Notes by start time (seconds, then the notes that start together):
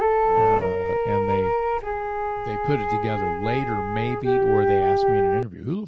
0.00 A4
0.60 A#4
1.82 G#4
4.23 G4